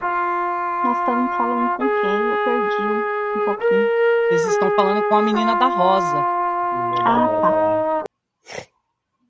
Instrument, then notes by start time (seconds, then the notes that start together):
trombone
0.01 F4
1.80 G#4
3.60 A#4
4.47 G#4
5.34 F4
7.15 D#4